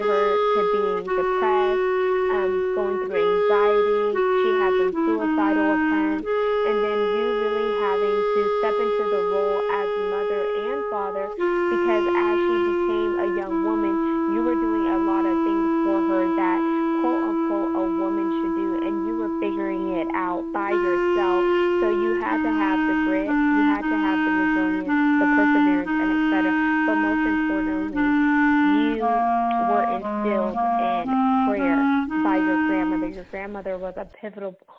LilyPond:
\new Staff \with { instrumentName = "clarinet" } { \time 4/4 \tempo 4 = 58 gis'4 fis'2 gis'4 | fis'8. e'16 dis'4 gis'2~ | gis'2. f'4~ | f'4 e'2.~ |
e'1 | f'4. dis'4 d'8 dis'4 | d'4 dis'2 d'4 | ais4 gis8 ais8 c'8 cis'8 dis'4 | }